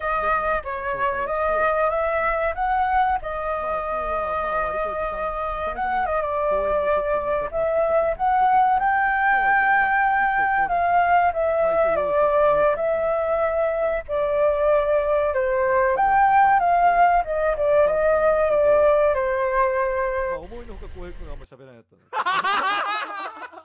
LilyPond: \new Staff \with { instrumentName = "flute" } { \time 4/4 \tempo 4 = 94 dis''4 cis''4 dis''4 e''4 | fis''4 dis''2.~ | dis''4 fis''8 dis''16 d''2 e''16~ | e''8. fis''4 g''2~ g''16~ |
g''8. f''4 e''4 d''4~ d''16 | e''2 d''2 | c''4 g''4 f''4 dis''8 d''8 | dis''4 d''4 c''2 | }